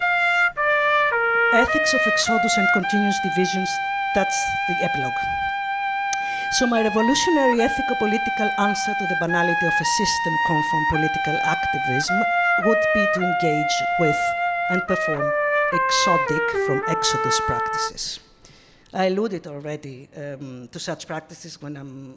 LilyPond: \new Staff \with { instrumentName = "trumpet" } { \time 4/4 \tempo 4 = 107 f''4 d''4 ais'4 dis''4 | f''4 g''2.~ | g''1 | gis''8 ais''4 g''2~ g''8~ |
g''8 gis''4 ais''2 g''8~ | g''4. f''4 dis''4 f''8~ | f''2~ f''8 dis''8 d''4 | c''4 ais'8 g'8 a'2 | }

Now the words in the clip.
Ethics of exodus and continuous divisions, that's the epilogue. So, my revolutionary ethico political answer to the banality of a system conform political activism would be to engage with and perform exodic from exodus practices. I alluded already um, to such practices when I